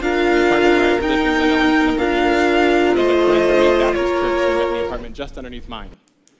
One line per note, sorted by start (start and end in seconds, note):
0.00 0.98 D4
0.00 0.99 F4
0.00 2.97 A#4
0.00 0.99 F5
1.01 1.97 D#4
1.01 1.99 D#4
1.01 1.98 G5
1.97 2.95 D4
1.97 4.94 F4
1.97 2.95 F5
2.95 3.94 A3
2.95 3.95 C5
2.95 3.93 D#5
3.93 4.94 A#3
3.93 4.94 A#4
3.93 4.91 C#5